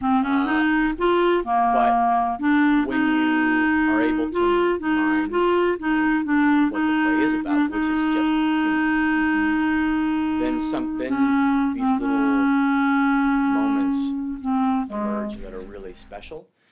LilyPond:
\new Staff \with { instrumentName = "clarinet" } { \time 4/4 \tempo 4 = 125 c'8 cis'8 dis'4 f'4 ais4~ | ais4 d'4 dis'2~ | dis'4 f'4 dis'4 f'4 | dis'4 d'4 dis'4. d'8 |
dis'1~ | dis'2. cis'4~ | cis'8 c'8 cis'2.~ | cis'2 c'4 gis4 | }